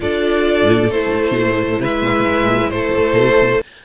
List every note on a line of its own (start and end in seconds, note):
0.00 0.88 D4
0.00 0.89 F4
0.00 1.80 A4
0.00 0.91 D5
0.88 1.79 A3
0.88 3.62 E4
0.88 1.82 C5
1.80 2.71 G#3
1.80 2.71 B4
1.80 2.70 E5
2.70 3.62 A3
2.70 3.62 A4
2.70 3.61 C5